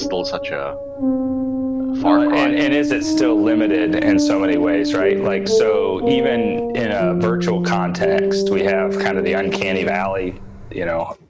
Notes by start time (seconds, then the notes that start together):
0.00 C#4
1.00 C4
2.01 D4
3.00 D#4
4.00 D4
4.99 G3
5.47 A3
6.00 A#3
6.98 F3
7.99 G3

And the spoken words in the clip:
still such a far cry. Uh, and, and, is it still limited in so many ways, right? Like, so even in a virtual context, we have kind of the uncanny valley, you know,